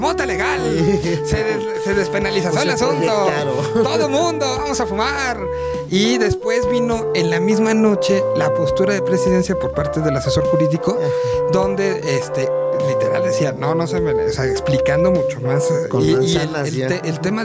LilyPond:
\new Staff \with { instrumentName = "horn" } { \time 4/4 \tempo 4 = 117 fis'4. gis'8 a'2~ | a'1~ | a'2~ a'8 b'4 fis'8~ | fis'8 b'4 a'2 c''8~ |
c''4. b'4 c''8 d''8 e''8 | c''4 b'2 a'8 b'8 | c''2~ c''8 b'8 a'4 | g'8 c''4. b'4 g'4 | }